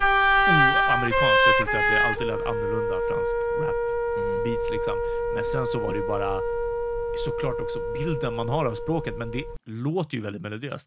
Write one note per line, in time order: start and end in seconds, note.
0.00 1.09 G4
1.11 1.65 C5
1.66 2.16 G#4
2.16 9.53 A#4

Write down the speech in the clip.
oamerikanskt. Jag tyckte att det alltid lät annorlunda, fransk rap beats liksom. Men sen så var det ju bara såklart också bilden man har av språket, men det låter ju väldigt melodiöst.